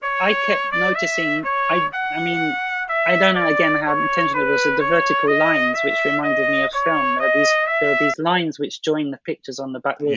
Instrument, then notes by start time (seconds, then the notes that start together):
trumpet
0.02 C#5
0.71 D5
0.94 E5
1.43 C#5
1.92 F#5
2.88 E5
3.35 D5
3.86 C#5
4.34 B4
4.79 C#5
5.27 D#5
5.74 E5
6.22 D#5
6.73 C#5
7.19 D#5
7.66 E5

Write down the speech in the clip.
I kept noticing, I I mean, I don't know again how intentional it was. The vertical lines, which reminded me of film. There are these there are these lines which join the pictures on the back wall.